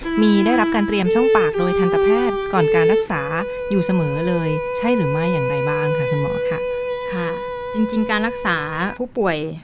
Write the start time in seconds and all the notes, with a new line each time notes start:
0.03 E4
1.04 A4
1.53 G4
2.55 A4
3.09 B4